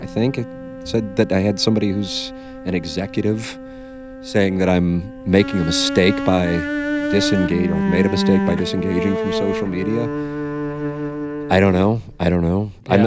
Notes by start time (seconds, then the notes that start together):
0.00 C4
5.37 C#4
6.43 D4
7.50 G3
8.59 A3
9.66 D3